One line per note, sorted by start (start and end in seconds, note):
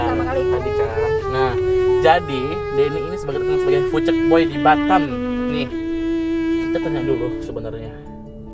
0.00 0.30 E4
0.32 0.60 F#4
0.60 0.90 G#4
0.91 1.21 A4
1.21 1.51 G4
1.51 2.10 F#4
2.10 3.30 G#4
3.32 3.90 F#4
3.90 4.50 E4
4.52 5.08 D4
5.08 5.68 B3
5.71 7.51 E4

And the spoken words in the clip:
pertama kali itu. Tadi kan. Nah, jadi Denny ini sebagai terkenal sebagai fucek boy di Batam. Nih, kita tanya dulu sebenarnya.